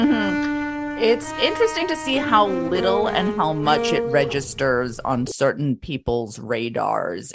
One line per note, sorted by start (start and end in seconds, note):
0.00 1.22 D4
1.22 2.14 D#4
2.15 2.44 D4
2.44 2.75 C4
2.76 3.06 A#3
3.06 3.67 G#3
3.68 4.29 A#3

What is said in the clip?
It's interesting to see how little and how much it registers on certain people's radars.